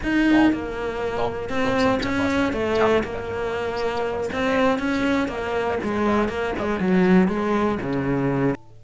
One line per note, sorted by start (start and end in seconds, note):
0.03 0.52 D#4
0.52 1.49 A#3
1.49 1.99 C4
2.02 2.52 C#4
2.53 3.03 A3
3.03 4.29 A#3
4.32 4.79 C4
4.79 5.27 C#4
5.27 5.78 A#3
5.83 6.28 G#3
6.28 6.53 A#3
6.58 6.79 G#3
6.79 7.28 F#3
7.28 7.78 G#3
7.82 8.55 C#3